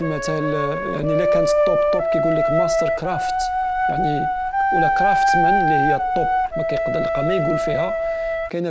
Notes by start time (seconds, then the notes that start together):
0.00 C#5
1.02 D5
1.99 E5
3.01 F#5
4.51 G5
5.97 F#5
6.50 E5